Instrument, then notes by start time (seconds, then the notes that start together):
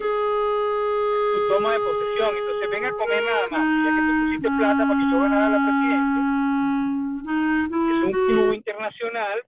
clarinet
0.00 G#4
3.04 A#4
3.51 D#4
4.40 C#4
7.24 D#4
7.68 E4
8.09 F#4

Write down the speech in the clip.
su toma de posesión. Entonces, venga a comer nada más. Pues ya que tú pusiste plata para que yo ganara la presidencia, es un club internacional